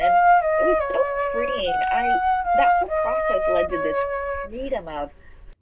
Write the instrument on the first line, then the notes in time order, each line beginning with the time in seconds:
flute
0.00 F5
0.41 D#5
0.80 C#5
1.64 F#5
2.44 F5
2.87 D#5
3.69 C#5